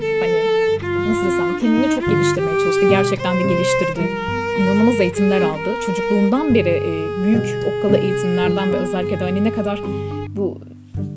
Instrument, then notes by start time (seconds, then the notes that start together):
violin
0.00 A4
0.81 F4
1.63 D#4
2.00 F4
2.36 G4
3.18 C5
3.94 A#4
5.14 G#4
5.54 A#4
6.34 G#4